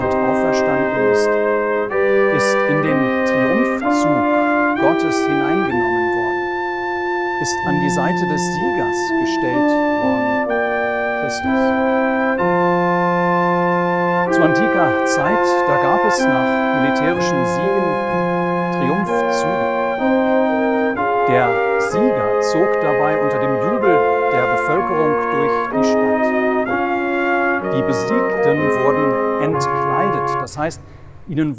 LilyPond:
<<
  \new Staff \with { instrumentName = "trumpet" } { \time 4/4 \tempo 4 = 63 c''2 d''4 dis''4 | f''4 g''4 a''2~ | a''2. g''4~ | g''4 a''2 g''4 |
a''4 g''4 gis''2 | g''2 f''4 dis''4~ | dis''4 f''4 cis''4 dis''4 | f''4 dis''2 cis''4 | }
  \new Staff \with { instrumentName = "horn" } { \time 4/4 g'4 c''4 b'4 c''4 | d''4 c''2.~ | c''2 d''2 | c''1~ |
c''1 | cis''4 c''8 ais'8 gis'8 ais'8 c''4~ | c''2 ais'4 gis'8 fis'8 | f'4 ais'4 gis'2 | }
  \new Staff \with { instrumentName = "trombone" } { \time 4/4 dis'2 g'2 | f'4 g'4 f'2~ | f'1 | e'4 f'2 g'4 |
f'4 e'4 f'2~ | f'4 dis'4 f'8 g'8 gis'4~ | gis'4 f'2 dis'4 | cis'4. c'16 ais16 c'4 f'4 | }
  \new Staff \with { instrumentName = "tuba" } { \time 4/4 c'4 gis4 g4 c'4 | d'4 e'4 f'2 | f4 f'8 e'8 d'8 c'8 ais4 | c'4 f2 e'4 |
f'4 c'4 f8 g8 f4 | ais4 c'4 cis'4 gis4~ | gis4 a4 ais4 c'4 | cis'4 fis4 gis4 cis4 | }
>>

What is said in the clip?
und auferstanden ist, ist in den Triumphzug Gottes hineingenommen worden, ist an die Seite des Siegers gestellt worden, Christus. Zu antiker Zeit, da gab es nach militärischen Siegen Triumphzüge. Der Sieger zog dabei unter dem Jubel der Bevölkerung durch die Stadt. Die Besiegten wurden entkleidet, das heißt, ihnen